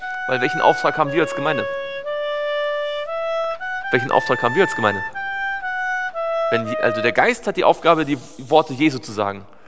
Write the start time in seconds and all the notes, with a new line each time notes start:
0.00 F#5
1.04 C#5
2.04 D5
3.06 E5
3.58 F#5
3.82 G5
4.10 A5
5.13 G5
5.61 F#5
6.12 E5
6.64 D#5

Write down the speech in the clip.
weil welchen Auftrag haben wir als Gemeinde? Welchen Auftrag haben wir als Gemeinde? Wenn, also der Geist hat die Aufgabe, die Worte Jesu zu sagen